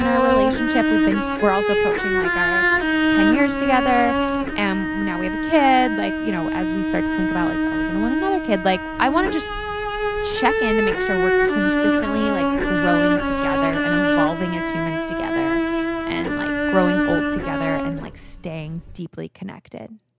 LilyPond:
\new Staff \with { instrumentName = "cello" } { \time 4/4 \tempo 4 = 107 c'4 dis'4 cis'8 gis'4 fis'8 | f'4 dis'4 cis'2 | dis'1~ | dis'1~ |
dis'8 gis'2 a'4 fis'8~ | fis'8 d'4 cis'4 d'4 cis'8~ | cis'8 d'4 e'2~ e'8~ | e'4 d'2 cis'4 | }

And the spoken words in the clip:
in our relationship. We've been, we're also approaching like our 10 years together. And now we have a kid. Like, you know, as we start to think about like, are we going to want another kid? Like, I want to just check in to make sure we're consistently like growing together and evolving as humans together and like growing old together and like staying deeply connected,